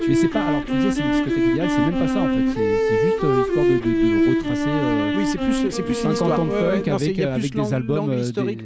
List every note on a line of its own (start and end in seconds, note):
0.00 0.32 E4
0.32 0.64 D4
0.67 0.96 C4
0.96 1.27 D4
1.28 1.59 E4
1.60 1.91 D4
1.91 2.54 C4
2.55 3.18 A4
3.18 3.49 G4
3.49 3.80 F4
3.83 4.43 E4
4.43 5.36 D4
5.36 5.68 C4
5.72 6.98 A#3